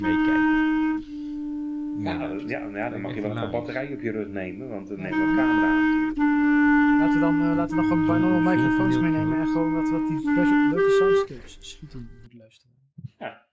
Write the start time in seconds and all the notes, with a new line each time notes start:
0.00 D#4
0.99 D4
5.09 D#4
6.16 D4
7.68 D#4
10.23 D4
10.74 G4